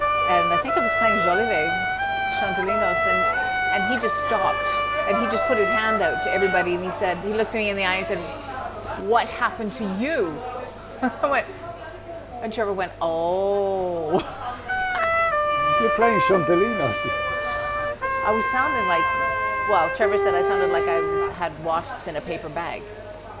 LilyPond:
\new Staff \with { instrumentName = "trumpet" } { \time 4/4 \tempo 4 = 90 d''4 e''4 fis''4 g''4 | e''4 fis''4 d''2 | e''4 fis''4 e''2~ | e''1~ |
e''1~ | e''2 fis''8 e''8 d''4 | c''8 d''2~ d''8 c''4~ | c''2 g'2 | }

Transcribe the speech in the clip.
And I think I was playing Jolivet, Chant de Linos. And, and he just stopped and he just put his hand out to everybody. And he said, he looked me in the eye and said, What happened to you? I went, and Trevor went, Oh. You're playing Chant de Linos. I was sounding like, well, Trevor said I sounded like I had wasps in a paper bag.